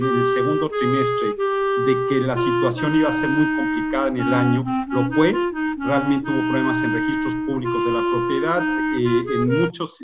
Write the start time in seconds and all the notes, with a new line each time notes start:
0.00 G4
0.69 G#4
1.36 G4
2.33 F4
2.74 D#4
4.15 C#4
4.62 C4
4.86 C#4
5.09 D#4
5.31 F4
5.52 D#4
5.76 C#4
6.21 D#4
7.62 F4
8.54 D#4
9.02 F4
9.24 G#4
9.47 A#4